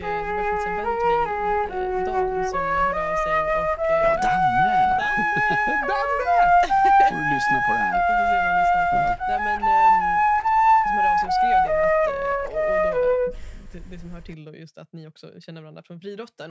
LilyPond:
\new Staff \with { instrumentName = "flute" } { \time 4/4 \tempo 4 = 144 gis'2 ais'4 gis'4 | fis'2 cis''4 dis''4~ | dis''4 e''4 fis''2 | gis''2 cis''4 f''4 |
g''4 gis''2 f''4~ | f''2 fis''8 gis''8 a''4 | gis''4 a''4 gis''4 fis''4 | dis''4 cis''4 dis''4 b'4 | }